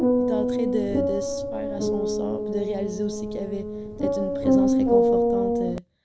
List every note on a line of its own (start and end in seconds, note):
0.00 0.88 B3
0.93 1.78 C#4
1.78 3.99 G#3
3.99 4.43 C#4
4.44 4.85 C4
4.85 5.74 A#3